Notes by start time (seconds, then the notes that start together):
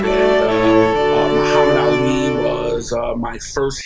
0.00 A3 F#4 A4 D5
0.46 A2 E4 C#5
0.94 D3 F#4 D5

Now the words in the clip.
and, uh, uh, Muhammad Ali was uh, my first